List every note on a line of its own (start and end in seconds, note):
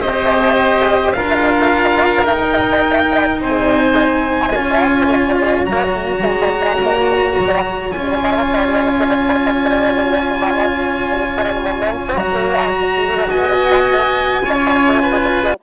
0.00 1.15 C4
0.00 1.14 G4
0.00 1.13 C5
0.00 1.12 D#5
1.12 2.29 D4
1.12 2.24 F4
1.12 3.40 A#4
1.12 2.25 F5
2.24 4.50 D#4
2.24 3.40 D#4
2.24 3.39 G5
3.40 4.53 C4
3.40 4.54 C5
3.40 5.65 G#5
4.54 5.66 C#4
4.54 5.65 F4
4.54 13.28 C#5
5.65 6.22 F#3
5.65 7.92 F#4
5.65 7.91 A#5
6.22 6.79 G#3
6.80 7.37 A#3
7.38 7.95 F#3
7.91 12.14 C#4
7.91 12.15 F4
7.91 12.16 G#5
12.14 13.27 F#3
12.14 14.42 F#4
12.14 13.29 A#5
13.28 14.45 B3
13.28 14.41 D#5
13.28 15.54 G#5
14.44 15.54 C#4
14.44 15.54 F4
14.44 15.00 C#5
15.02 15.54 B4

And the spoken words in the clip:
personas se, también se conoce dónde se encuentran tras eh, ser arrastradas por la corriente y se encuentran en su búsqueda. Sin embargo, todavía no se reportan pérdidas de vidas humanas eh, por el momento y aunque sí diversos rescates por parte de Protección